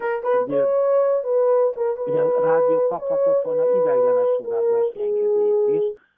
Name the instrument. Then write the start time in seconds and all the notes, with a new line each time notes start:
horn
0.00 A#4
0.23 B4
0.49 C#5
1.23 B4
1.76 A#4
1.96 B4
2.99 C#5
3.44 B4
4.44 A#4
4.95 G#4